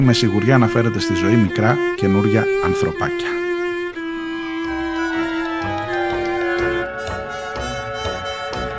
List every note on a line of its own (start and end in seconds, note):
0.04 0.98 F4
0.98 1.47 E4
1.49 1.97 F4
1.97 2.94 G4
2.94 3.93 F4
3.94 5.87 E4
5.87 6.85 F4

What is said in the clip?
με σιγουριά να φέρετε στη ζωή μικρά καινούρια ανθρωπάκια.